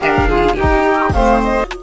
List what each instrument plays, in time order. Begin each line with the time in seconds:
0.00 double bass D4, saxophone G4, violin A#4, flute F5
0.27 saxophone F4, violin G#4
0.55 saxophone D#4, double bass D#4, violin G4, flute G5
1.12 double bass A3, saxophone C4, violin C5, flute F5
1.43 flute D#5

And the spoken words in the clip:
got deleted, and I was like, I'm